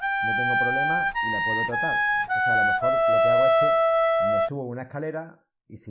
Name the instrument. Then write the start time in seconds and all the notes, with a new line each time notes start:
clarinet
0.00 G5
1.13 A#5
1.70 G#5
2.28 F#5
2.80 E5